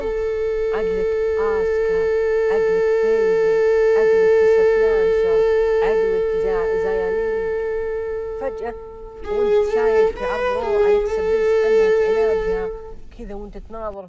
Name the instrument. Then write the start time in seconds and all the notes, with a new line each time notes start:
viola
0.00 A4
9.24 G#4
9.68 A4
10.16 B4
10.62 G#4
11.07 A4